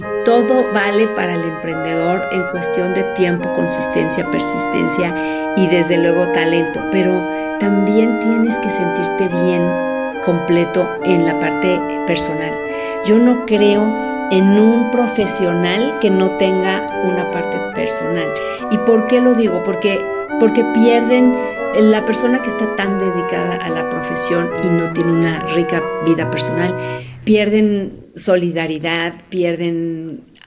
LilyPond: <<
  \new Staff \with { instrumentName = "trumpet" } { \time 4/4 \tempo 4 = 71 dis''2 f''4 g''4 | gis''4 f''4 g''4 gis''4 | g''4 f''4 g''4 gis''4 | g''4 f''4 e''2 |
fis''4 g''2 fis''4 | g''8 fis''8 e''4 d''4 e''4 | fis''4 e''4 d''4 cis''4 | d''4 e''8 d''16 e''16 cis''4 b'4 | }
  \new Staff \with { instrumentName = "horn" } { \time 4/4 c''2 cis''2 | c''4 ais'2.~ | ais'4 gis'4 g'4 c''4 | ais'8 a'2.~ a'8~ |
a'4 b'4 a'2 | b'4 cis''4 b'4 a'8 g'8 | fis'4 b'8 cis''8 fis'8 gis'8 ais'4 | b'4. ais'16 gis'16 ais'4 fis'4 | }
  \new Staff \with { instrumentName = "trombone" } { \time 4/4 gis'2. ais'4 | dis'4 f'4 dis'4 ais4 | dis'2 d'4 dis'4 | e'4 d'2 e'4 |
d'2 e'4 d'4~ | d'4 a'8 g'8 fis'4 e'4 | d'4. cis'8 d'8 e'8 fis'4~ | fis'4 gis'8 cis'8 fis'8 e'8 dis'4 | }
  \new Staff \with { instrumentName = "tuba" } { \time 4/4 gis2 cis'4 ais4 | c'4 d'4 dis'4 d'4 | dis'2 b4 c'4 | cis'4 d'2 cis'4 |
c'4 b4 cis'4 d'4 | g4 a4 b4 cis'4 | d'4 gis8 ais8 b4 fis4 | b4 e4 fis4 b,4 | }
>>